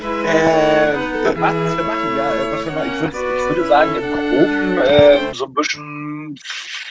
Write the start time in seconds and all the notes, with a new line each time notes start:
0.00 G#3 E4 B4 E5
0.25 F#5
0.44 A3 C#5
0.90 B3 D#4 B4
1.12 A4
1.34 E3 E4 G#4 E5
1.77 A3 C#5
2.66 A#3 C#4 F#5
3.12 B3 F#4 B4 D5
3.57 C#4 E4 E5
3.77 A4
4.01 D4 F#5
4.89 A#3 A#4 G5
5.11 A3 C5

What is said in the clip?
Ähm, was wir machen, ja, äh, was wir machen, ich würde, ich würde sagen, im Groben ähm, so ein bisschen